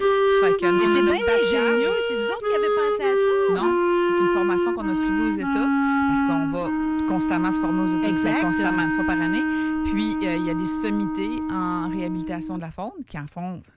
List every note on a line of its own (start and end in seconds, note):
0.00 0.59 G4
0.59 1.17 F4
1.17 2.37 A#4
2.40 3.00 G#4
3.00 3.59 G4
3.59 4.78 F4
4.78 5.38 D#4
5.38 6.58 C#4
6.60 12.60 D#4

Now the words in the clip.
Fait que nous, Mais c'est bien ingénieux. C'est vous autres qui avez pensé à ça? Non, hein? c'est une formation qu'on a suivie aux États parce qu'on va constamment se former aux États Exact. ben, constamment une fois par année. Puis euh, il y a des sommités en réhabilitation de la faune qui en font,